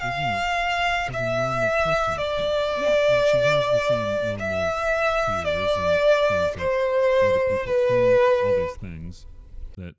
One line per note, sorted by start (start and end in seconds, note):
0.00 1.09 F5
1.13 2.17 E5
2.17 4.35 D5
4.39 5.44 E5
5.44 6.53 D5
6.58 7.66 C5
7.66 8.75 B4